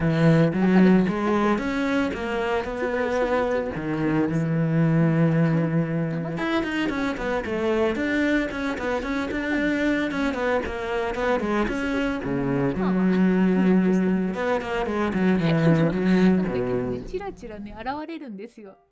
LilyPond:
\new Staff \with { instrumentName = "cello" } { \time 4/4 \tempo 4 = 113 e4 fis4 gis4 cis'4 | ais4 b2 dis4 | e1 | e'8 dis'8 cis'8 b8 a4 d'4 |
cis'8 b8 cis'8 d'4. cis'8 b8 | ais4 b8 gis8 cis'4 cis4 | fis2. b8 ais8 | gis8 fis8 e4 fis4 b,4 | }